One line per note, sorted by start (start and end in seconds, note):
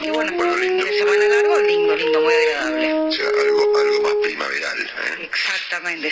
0.00 0.29 D#4
0.29 0.56 F4
0.56 0.85 F#4
0.85 1.99 G#4
1.99 2.57 A#4
2.59 3.17 D#4
3.18 4.33 G#4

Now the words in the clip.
que bueno, Bueno, fin de semana largo, lindo, lindo, muy agradable. O sea, algo, algo más primaveral. ¿eh? Exactamente,